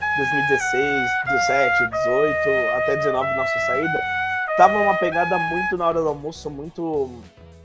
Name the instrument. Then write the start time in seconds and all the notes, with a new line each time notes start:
trumpet
0.00 G#5
0.60 F#5
1.26 F5
1.91 D#5
3.20 E5
3.82 F#5
4.47 D#5
5.11 G#5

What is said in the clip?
2016, 17, 18, até 19, nossa saída, tava uma pegada muito na hora do almoço, muito